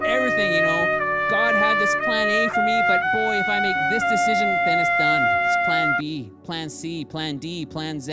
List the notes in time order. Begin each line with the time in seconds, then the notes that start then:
0.00 D#5
0.99 D5
2.00 D#5
2.52 F5
3.01 F#5
4.00 F5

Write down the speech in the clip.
Everything, you know, God had this plan A for me, but boy, if I make this decision, then it's done. It's plan B, plan C, plan D, plan Z.